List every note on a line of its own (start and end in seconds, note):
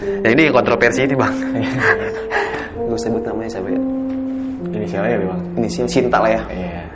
0.00 0.91 G3
0.91 1.80 C4
1.80 2.72 A3
2.75 3.67 A#3
3.67 4.59 C4
4.59 6.43 F3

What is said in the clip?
ya ini kontroversi ini bang gue sebut namanya siapa ya Inisialnya ya bang? ini si Sinta lah ya Iya.